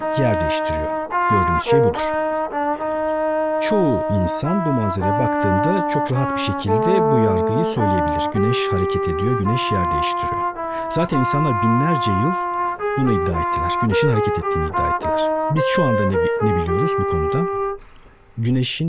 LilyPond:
\new Staff \with { instrumentName = "trombone" } { \time 4/4 \tempo 4 = 108 dis'2 f'4 ais8 dis'8~ | dis'8 d'8 dis'2. | e'4 d'2 cis'4 | a2 d'4 g'4~ |
g'4 f'2 e'4 | f'2. gis'8 g'8 | f'4 ais'8 gis'8 g'8 f'8 dis'4 | c''4 ais'8 gis'8 g'2 | }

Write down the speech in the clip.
yer değiştiriyor. Gördüğümüz şey budur. Çoğu insan bu manzaraya baktığında çok rahat bir şekilde bu yargıyı söyleyebilir. Güneş hareket ediyor, güneş yer değiştiriyor. Zaten insanlar binlerce yıl bunu iddia ettiler. Güneşin hareket ettiğini iddia ettiler. Biz şu anda ne, ne biliyoruz bu konuda? Güneşin